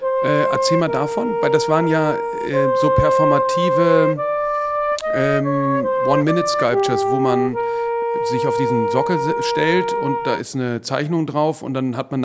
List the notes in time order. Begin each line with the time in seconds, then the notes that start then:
0.00 C5
0.84 A#4
2.51 C5
4.15 D5
5.00 D#5
5.42 C#5
5.82 C5
6.25 D5
6.67 G4
7.52 A#4